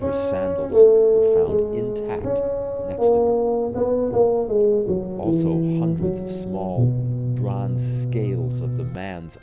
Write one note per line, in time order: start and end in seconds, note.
0.00 0.72 C#4
0.72 1.47 A3
1.48 2.23 G#3
2.23 2.98 C#4
2.98 3.73 A#3
3.75 4.12 B3
4.12 4.48 A#3
4.48 4.85 G#3
4.87 5.23 F#3
5.23 5.98 E3
6.00 6.75 F#3
6.76 8.95 B2